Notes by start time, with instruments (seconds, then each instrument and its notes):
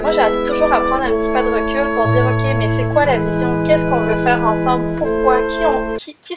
0.00 tuba G#3, horn B3, viola E4, oboe E5
0.51 oboe D5
1.02 horn A3, tuba A3, oboe C#5
2.04 tuba A2
3.01 tuba E3, horn G#3, oboe B4
5.02 tuba A3, horn A3, oboe C5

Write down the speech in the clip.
moi, j'invite toujours à prendre un petit pas de recul pour dire, OK, mais c'est quoi la vision? Qu'est-ce qu'on veut faire ensemble? Pourquoi? Qui, qui,